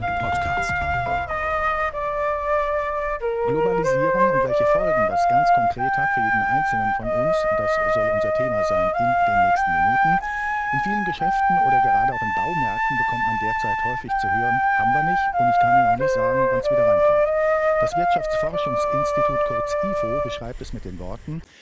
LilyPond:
\new Staff \with { instrumentName = "flute" } { \time 4/4 \tempo 4 = 94 f''2 dis''4 d''4~ | d''4 ais'4 c''4 d''8 dis''8 | f''4 g''2 dis''4~ | dis''2 f''4 g''4 |
gis''4. g''4. a''4~ | a''2 g''2 | f''4 c''4 d''4 dis''4 | f''8 dis''8 d''2. | }